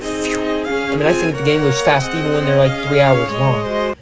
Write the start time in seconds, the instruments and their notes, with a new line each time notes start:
0.00 cello C4, viola D#4, violin G#4 D#5
0.64 viola C#4, violin F5
0.70 cello C#4
0.99 cello C4, viola F4, violin G#5
1.30 cello A#3, viola A#4, violin C#5 F#5
1.97 cello C4, viola G#4, violin D#5
2.64 cello C#4, violin F5
2.98 violin C#5
3.28 cello G#3, violin D#5
3.62 viola F#4, violin C5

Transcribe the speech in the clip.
Phew. I mean, I think the game goes fast even when they're like three hours long.